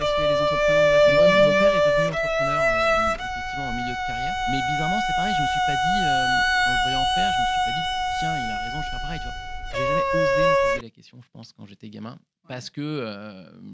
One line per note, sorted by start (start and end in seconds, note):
0.00 2.11 D5
2.12 3.18 E5
3.18 9.73 F#5
9.73 10.78 C#5